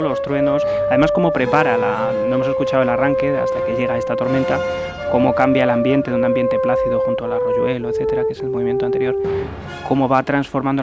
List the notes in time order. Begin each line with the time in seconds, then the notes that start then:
0.00 C#5
0.30 D5
1.43 B4
1.97 C5
4.96 D5
6.09 C5
7.21 B4
7.79 A4
8.36 G4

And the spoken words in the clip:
los truenos. Además, cómo prepara, la, no hemos escuchado el arranque hasta que llega esta tormenta, cómo cambia el ambiente de un ambiente plácido junto al arroyuelo, etcétera, que es el movimiento anterior, cómo va transformando